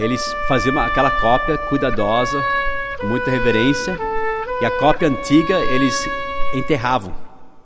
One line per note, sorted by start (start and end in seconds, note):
0.00 1.97 D5
1.97 2.97 C#5
2.98 3.98 B4
3.98 4.46 A4
4.46 4.96 B4
4.98 6.97 C#5